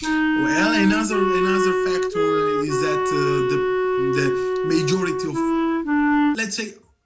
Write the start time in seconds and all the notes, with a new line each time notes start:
0.01 D#4
1.09 F#4
2.11 G#4
2.66 F#4
5.31 E4
5.84 D4